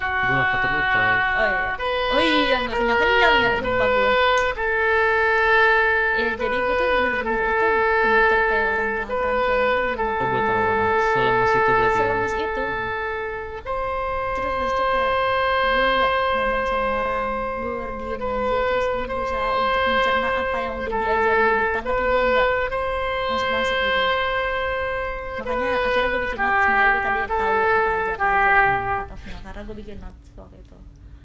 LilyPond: \new Staff \with { instrumentName = "oboe" } { \time 4/4 \tempo 4 = 66 fis'2 b'4 ais'4 | b'4 a'2 b'4 | a'2 b'4 a'4~ | a'2. c''4~ |
c''1 | b'4 c''2 a'4 | b'4 c''2. | b'4 g'4 a'4 g'4 | }